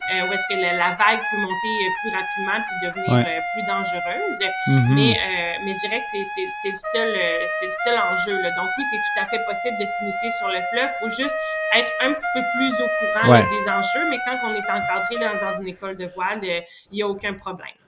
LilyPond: \new Staff \with { instrumentName = "trumpet" } { \time 4/4 \tempo 4 = 123 fis''4 f''4 fis''8 gis''8 ais''4 | gis''4. fis''8 f''2~ | f''4 fis''4 gis''2~ | gis''2 dis''2 |
f''4 fis''4 gis''4 f''4~ | f''2. dis''4~ | dis''4 f''4 dis''4 c''4 | f''4 fis''4 f''4 dis''4 | }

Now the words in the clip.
où est-ce que la, vague peut monter plus rapidement puis devenir plus dangereuse. Mm-hmm. mais, mais je dirais que c'est le seul c'est le seul enjeu. Là. Donc, oui, c'est tout à fait possible de s'initier sur le fleuve. Il faut juste être un petit peu plus au courant des enjeux, mais quand on est encadré là, dans une école de voile, il n'y a aucun problème.